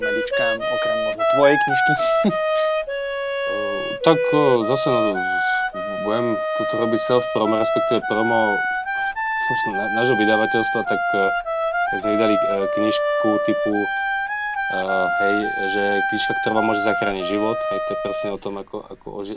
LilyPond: \new Staff \with { instrumentName = "clarinet" } { \time 4/4 \tempo 4 = 105 b'8 cis''8 dis''4 e''8 gis''8 fis''8 e''8 | dis''4 cis''2 b'4 | dis''4 fis''4 dis''2~ | dis''4 e''4 fis''4. g''8 |
a''4 g''2 f''4 | e''8 f''16 g''16 e''4 d''2 | g''4 gis''8 g''8 f''4 g''4~ | g''4 f''4 dis''2 | }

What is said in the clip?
medičkám, okrem možno tvojej knižky, tak zase no, budem tu robiť self-promo, respektíve promo na, nášho vydavateľstva, tak, tak sme vydali knižku typu uh, hej, že knižka, ktorá vám môže zachrániť život, hej, to je presne o tom, ako, ako o, ži,